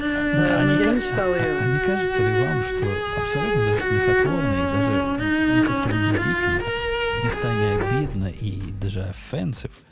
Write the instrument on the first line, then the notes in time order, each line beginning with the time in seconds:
cello
0.00 D4
0.95 F#4
2.83 G#4
3.80 F#4
4.25 C#4
5.19 D#4
5.66 C#4
5.91 D#4
6.17 F4
6.60 A#4
7.33 G#4
7.81 G4